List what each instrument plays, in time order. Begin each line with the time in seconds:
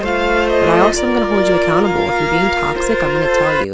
0.00 cello A3, viola F4, violin C5 F5
0.48 violin D#5
0.93 cello A#3, violin A#4 D5
1.84 violin F5
2.74 cello F4, violin C5
3.23 violin A4
3.44 violin B4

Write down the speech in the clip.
But I also am going to hold you accountable. If you're being toxic, I'm going to tell you.